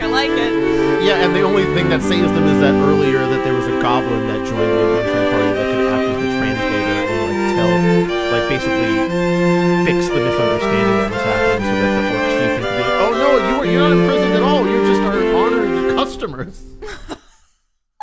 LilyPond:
<<
  \new Staff \with { instrumentName = "violin" } { \time 4/4 \tempo 4 = 119 a'1 | g'1~ | g'4 d''2 dis''4~ | dis''16 g''4.~ g''16 a''2 |
g''2 a''2 | d''4 e''4 f''4 g''4~ | g''4 f''4 e''4 d''4~ | d''4 ais'4 a'4 g'4 | }
  \new Staff \with { instrumentName = "violin" } { \time 4/4 e'4~ e'16 fis'16 g'4. fis'4 | d'2 e'2~ | e'4 f'4 g'2~ | g'4 c''4. ais'8 c''8 a'8 |
d''4 c''2. | ais'2 c''4 b'4 | c''4 d''4 c''8 ais'8 a'4~ | a'4 g'4 f'2 | }
  \new Staff \with { instrumentName = "viola" } { \time 4/4 cis'8 d'8 e'4 d'4. c'8 | b2 c'2~ | c'4 a4 d'4 c'4~ | c'4 dis'4 f'2~ |
f'4 e'4 f'2~ | f'4 g'4 a'4 d'4~ | d'4 g'2 f'4 | d'2 c'2 | }
  \new Staff \with { instrumentName = "cello" } { \time 4/4 a,8 b,8 cis4 d4 d,4 | g,2 c'2~ | c'2 b4 c'4 | c4 c'8 ais8 a8 g8 f4 |
ais4 c'4 f2 | ais8 a8 g4 a4 g4 | a4 b4 c'4 f4 | fis4 g4 a8 ais8 c'4 | }
>>